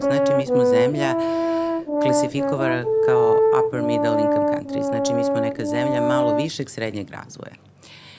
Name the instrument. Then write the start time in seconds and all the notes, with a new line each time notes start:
horn
0.00 C#4
0.45 B3
0.92 E4
1.86 D4
2.33 C#4
2.56 E4
2.82 A4
3.72 D4
4.63 C#4
5.57 D4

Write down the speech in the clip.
Znači, mi smo zemlja klasifikovana kao upper middle income country. Znači, mi smo neka zemlja malo višeg srednjeg razvoja